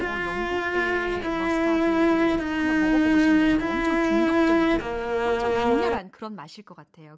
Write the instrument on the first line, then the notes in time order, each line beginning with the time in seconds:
cello
0.00 F4
1.22 E4
2.38 D#4
3.59 E4
4.79 A#3